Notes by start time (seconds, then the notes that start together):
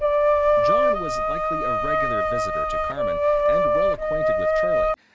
0.00 D5
0.94 D#5
2.96 D5
3.97 D#5